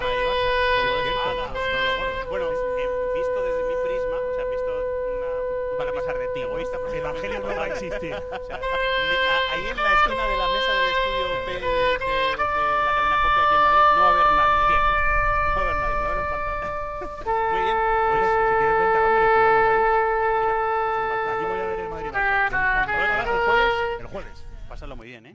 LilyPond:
\new Staff \with { instrumentName = "oboe" } { \time 4/4 \tempo 4 = 80 b'2 c''4 b'4~ | b'1~ | b'2.~ b'8 c''8~ | c''4 d''8 c''2 b'8 |
c''8 d''2.~ d''8~ | d''2. a'4~ | a'1~ | a'4. g'8 fis'8 gis'8 ais'4 | }